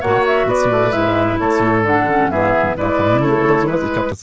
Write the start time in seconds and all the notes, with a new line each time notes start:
0.00 A#3 F#4 C#5 F#5
0.26 E5
0.46 B3 B4 D5
0.71 A3
0.91 G#3 E4 E5
1.39 A3 A4 C#5
1.82 D3 D4 F#5
2.09 C#4
2.30 E3 B3 G#4 E5
2.76 G#3 E4 B4 D5
3.21 A3 A4 C#5
3.66 G#3 B4